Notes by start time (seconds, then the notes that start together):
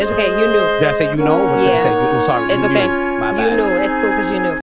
0.00 G#3 G#4 C5 D#5
1.15 A#3 C#4 C#5 F#5
1.76 D#4
2.30 C#4 F4 G#5
3.45 C4 D#4 G#4